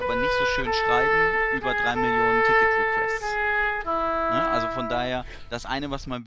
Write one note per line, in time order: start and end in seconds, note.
0.00 0.64 B4
0.65 1.61 A4
1.61 1.93 G#4
1.94 3.21 A4
3.21 3.84 G#4
3.84 5.12 E4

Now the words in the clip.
aber nicht so schön schreiben über drei Millionen Ticket-Requests. Ne? Also von daher, das eine, was man